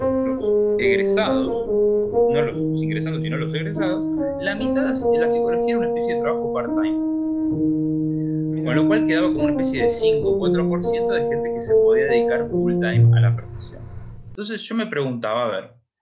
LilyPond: \new Staff \with { instrumentName = "tuba" } { \time 4/4 \tempo 4 = 144 c'4 gis4 g4 c'8 ais8 | gis4 ais4 dis2~ | dis4 dis'4 cis'4 c'4 | ais1 |
dis'2 dis2~ | dis4 dis'4. d'8 c'8 ais8 | a8 g8 f4 ais2 | a4 ais4 f4 ais,4 | }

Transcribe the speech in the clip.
los egresados, no los, ingresados, sino los egresados, la mitad de la psicología era una especie de trabajo part-time. Con lo cual quedaba como una especie de 5 o 4% de gente que se podía dedicar full-time a la profesión. Entonces yo me preguntaba, a ver,